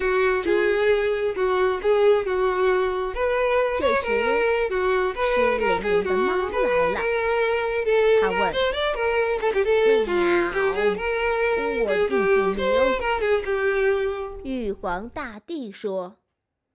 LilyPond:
\new Staff \with { instrumentName = "violin" } { \time 4/4 \tempo 4 = 134 fis'4 gis'2 fis'4 | gis'4 fis'2 b'4~ | b'8 cis''8 ais'4. fis'4 b'8~ | b'8 ais'8 gis'8 fis'4 b'4 ais'8~ |
ais'4. a'4 ais'8 c''8 d''8 | ais'4 a'16 g'16 a'4 f'4 g'8 | gis'8 ais'2 gis'8 g'4 | c''4 ais'8 gis'8 g'2 | }